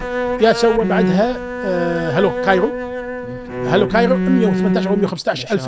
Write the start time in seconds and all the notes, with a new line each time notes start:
0.00 B3
0.39 A#3
0.80 F#3
1.19 B3
3.48 B2
3.90 F#3